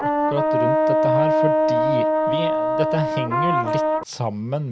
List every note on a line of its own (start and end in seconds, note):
0.00 0.34 D4
0.34 3.30 D#4
3.30 3.65 F4
3.65 4.02 D#4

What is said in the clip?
akkurat rundt dette her, fordi vi, dette henger jo litt sammen